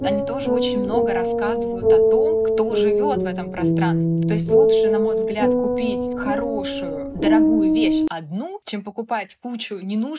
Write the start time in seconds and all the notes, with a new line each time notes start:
0.00 C#4
0.44 B3
0.91 A#3
1.81 A3
2.70 G#3
3.13 F#3
3.58 E3
4.48 A3
5.39 B3
6.25 C#4
7.21 D#4